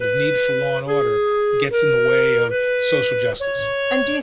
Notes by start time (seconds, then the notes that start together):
0.00 B4
0.86 G#4
1.70 A#4
2.50 B4
3.39 C#5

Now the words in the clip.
the need for law and order gets in the way of social justice. And do you